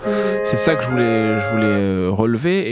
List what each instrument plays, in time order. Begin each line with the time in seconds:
0.00 tuba G#3, trombone G#4, horn C5, trumpet D#5
0.89 tuba C#4, horn C#5, trumpet F5